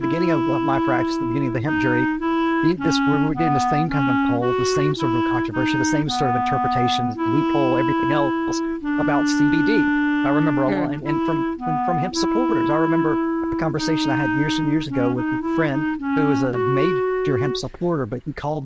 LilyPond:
\new Staff \with { instrumentName = "clarinet" } { \time 4/4 \tempo 4 = 109 e'2. dis'4 | e'4 cis'4 b4 cis'4 | fis'4 e'4 dis'4 b4~ | b4 e'2. |
d'1 | e'4 b4 e'2~ | e'4 dis'2 cis'8 dis'8 | e'8 dis'8 cis'4 fis'2 | }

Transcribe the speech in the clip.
beginning of, of my practice, the beginning of the hemp jury, the, this we're, we're getting the same kind of call, the same sort of controversy, the same sort of interpretations, loophole, everything else about CBD. I remember a hmm. lot, and, and from, from, from hemp supporters. I remember a conversation I had years and years ago with, a friend who was a major hemp supporter, but he called